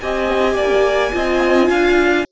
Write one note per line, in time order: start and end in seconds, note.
0.00 0.54 C4
0.00 1.12 G4
0.00 0.55 D#5
0.00 2.25 G#5
0.54 1.11 A#3
0.54 1.12 D5
1.12 1.69 C4
1.12 2.25 F4
1.12 1.69 D#5
1.69 2.25 D4
1.69 2.25 F5